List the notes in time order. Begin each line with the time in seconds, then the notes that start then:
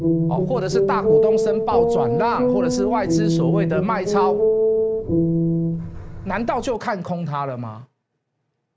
0.00 E3
0.35 F#3
0.71 G3
1.02 A3
1.70 A#3
2.37 B3
3.06 E3
3.71 F#3
4.04 G#3
4.37 A3
5.08 E3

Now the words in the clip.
哦，或者是大股东申报转让，或者是外资所谓的卖超，难道就看空它了吗？